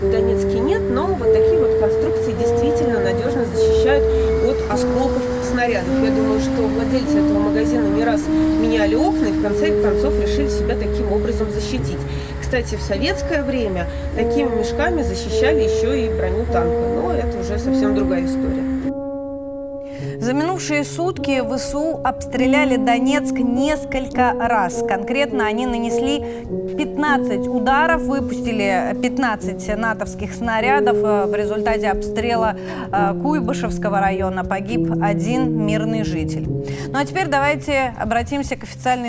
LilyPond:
\new Staff \with { instrumentName = "tuba" } { \time 4/4 \tempo 4 = 51 g4 a4 ais4 a4 | b4 c'4 d'4 dis'4 | gis2 cis4 cis'4 | ais4 a4 ais4 c'4 |
cis'4 cis4 cis'4 c'4 | cis'8 b8 ais8 gis8 ais8 fis8 b4~ | b4 fis4 gis4. fis8 | f4 fis8 e8 dis4 cis4 | }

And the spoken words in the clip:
в Донецке нет, но вот такие вот конструкции действительно надежно защищают от осколков снарядов. Я думаю, что владельцы этого магазина не раз меняли окна и в конце концов решили себя таким образом защитить. Кстати, в советское время такими мешками защищали еще и броню танка, но это уже совсем другая история история. За минувшие сутки ВСУ обстреляли Донецк несколько раз. Конкретно они нанесли 15 ударов, выпустили 15 натовских снарядов. Э, в результате обстрела э, Куйбышевского района погиб один мирный житель. Ну а теперь давайте обратимся к официальной